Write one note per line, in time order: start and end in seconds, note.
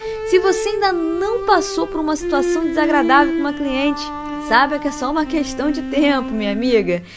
0.00 0.85 A4
0.85 2.15 G4
2.20 2.62 F4
2.62 3.48 E4
3.48 5.22 D4
5.23 6.96 C4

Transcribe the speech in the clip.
Se você ainda não passou por uma situação desagradável com uma cliente, Saiba que é só uma questão de tempo, minha amiga.